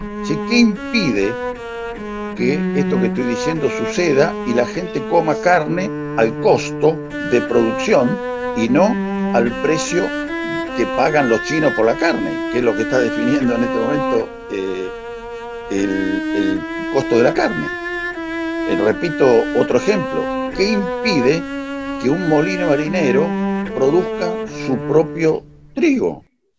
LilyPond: \new Staff \with { instrumentName = "cello" } { \time 4/4 \tempo 4 = 76 gis4 cis'8 b8 ais8 gis8 fis4 | b8 a8 gis4 a4 d4~ | d4 d'8 c'8 b4 g4 | c'8 d'8 e'8 c'8 f'4 e'4 |
d'4 c'4 ais2 | dis'4 e'4 f'4 e'4 | d'4 c'4 b4 cis'4 | d'4 g4 a4 d4 | }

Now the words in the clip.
¿Sí? ¿Qué impide que esto que estoy diciendo suceda y la gente coma carne al costo de producción y no al precio que pagan los chinos por la carne, que es lo que está definiendo en este momento eh, el, el, costo de la carne? Eh, repito otro ejemplo. ¿Qué impide que un molino marinero produzca su propio trigo,